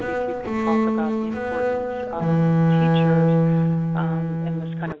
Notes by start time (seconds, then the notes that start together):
0.00 B3
0.46 A3
1.33 B3
2.20 E3